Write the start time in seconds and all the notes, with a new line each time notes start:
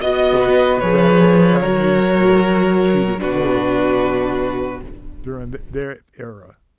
0.00 B3 F#4 D#5
0.39 B4
0.79 F3 G#4 C#5
1.60 F#3 F#4 A#4
3.18 B2 D4 F#4 B4